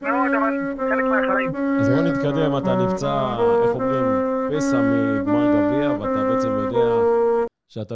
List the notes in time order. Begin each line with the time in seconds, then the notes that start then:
0.01 C#4
0.77 C4
1.52 C#4
2.26 C#3
2.62 F#3
3.01 G#3
3.36 A#3
3.77 C4
4.51 C#4
5.24 D4
6.01 C4
6.72 A#3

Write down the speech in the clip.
מאוד, אבל חלק מהחיים. אז בוא נתקדם, אתה נפצע, איך אומרים, פסע מגמר גביע, ואתה בעצם יודע שאתה